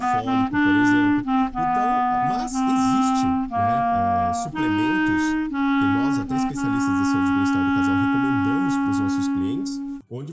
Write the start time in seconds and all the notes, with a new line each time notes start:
0.00 B3
0.24 C4
0.50 D4
1.24 C4
1.53 B3
2.50 C4
3.49 A#3
4.52 D#4
5.50 C#4
6.26 C4
6.53 C#4